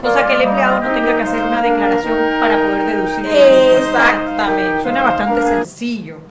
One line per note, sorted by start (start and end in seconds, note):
0.00 0.81 A#3
0.00 0.23 A#3
0.00 0.43 F4
0.00 0.42 D5
0.24 0.42 G#3
0.42 0.82 G3
0.42 0.63 D#4
0.42 1.22 D#5
0.63 0.80 F4
0.80 1.01 C4
0.80 1.62 D#4
0.80 1.20 G4
1.01 1.21 A#3
1.22 1.61 G#3
1.22 1.62 C5
1.22 2.04 F5
1.61 2.01 A#3
1.61 2.02 D4
1.61 3.24 A#4
2.02 3.23 D#3
2.02 5.24 D#4
2.02 3.25 G5
3.24 4.45 G#3
3.24 4.44 C5
3.24 4.25 D#5
4.25 4.44 F5
4.44 4.85 D#3
4.44 4.84 G4
4.44 4.84 G5
4.84 5.25 G#3
4.84 5.24 C5
4.84 5.64 F5
5.25 5.65 A#3
5.25 5.65 D4
5.25 5.44 A#4
5.44 5.64 G#4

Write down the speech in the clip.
Cosa que el empleado no tenga que hacer una declaración para poder deducir el Exactamente. Suena bastante sencillo.